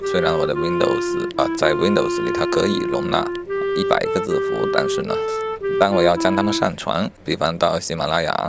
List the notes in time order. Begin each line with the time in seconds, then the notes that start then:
0.00 G4
0.51 F4
1.33 E4
1.59 F4
3.46 G4
4.00 A4
4.27 G4
5.05 A4
5.60 G4
5.88 F4
6.12 E4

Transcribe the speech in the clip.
虽然我的 Windows 啊，在 Windows 里它可以容纳 一百个字符，但是呢，当我要将它们上传，比方到喜马拉雅